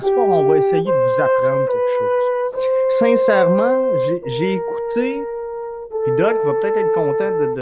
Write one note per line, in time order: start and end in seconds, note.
0.02 0.85 G4
0.85 1.68 C5
1.68 2.52 B4
2.53 4.22 C5
4.22 5.90 A#4
5.90 7.59 A4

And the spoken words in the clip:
soir, on va essayer de vous apprendre quelque chose sincèrement, j'ai écouté, puis Doc va peut-être être content de,